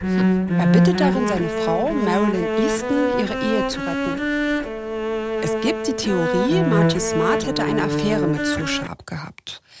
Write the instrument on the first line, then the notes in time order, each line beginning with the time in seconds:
cello
0.02 F#3
0.49 F3
0.94 F#3
1.13 G#3
1.39 A3
1.89 G#3
2.35 A3
2.79 B3
3.27 C4
3.75 C#4
4.17 D4
4.64 A3
6.07 B3
6.49 E3
6.96 A3
7.43 D3
8.36 D4
8.60 C#4